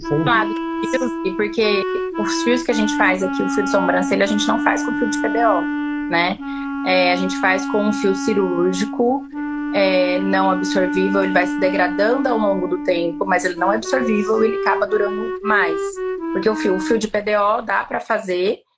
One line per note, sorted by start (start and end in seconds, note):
0.01 1.59 E4
1.59 2.11 F#4
2.11 2.64 E4
2.67 3.17 D4
3.17 4.22 C#4
4.22 6.35 D4
6.37 9.29 C#4
9.30 13.53 D4
13.53 13.80 E4
13.81 14.32 F#4
14.32 14.85 G4
14.85 15.38 F#4
15.40 15.93 G4
15.93 16.17 F#4
16.17 16.44 E4
16.46 16.99 D#4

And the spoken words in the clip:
sem ver. Porque os fios que a gente faz aqui, o fio de sobrancelha, a gente não faz com fio de PBO, né? É, a gente faz com um fio cirúrgico, é, não absorvível, ele vai se degradando ao longo do tempo, mas ele não é absorvível, ele acaba durando mais. Porque o fio, o fio de PDO dá para fazer,